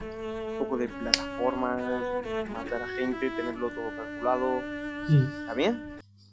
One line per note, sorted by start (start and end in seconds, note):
0.00 0.87 A3
0.89 1.78 C#4
1.79 2.24 B3
2.24 2.46 A3
2.47 2.55 G#3
2.55 2.66 C#4
2.69 3.12 F#4
3.12 3.53 E4
3.53 5.98 D4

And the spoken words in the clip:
Un poco de plataformas, matar a gente, tenerlo todo calculado. Mm, ¿Está bien?